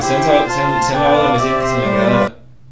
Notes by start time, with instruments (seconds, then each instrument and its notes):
0.00 cello E4, trombone G4, viola C5, flute G5
0.46 cello F4, trombone F4, flute A5
0.89 cello B3, trombone D4, viola D5, flute G5
1.15 flute F5
1.36 cello C4, trombone G4, flute E5
1.62 viola C5
1.83 cello G3, flute D5
2.07 trombone F4, viola B4